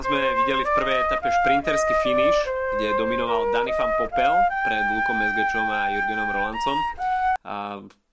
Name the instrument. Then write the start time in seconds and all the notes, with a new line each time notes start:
flute
0.03 C5
0.64 D5
0.79 D#5
1.21 F5
1.63 D#5
2.03 D5
2.45 C5
3.26 A#4
3.66 D#5
4.11 F5
4.49 G5
6.52 A#5
6.97 F#5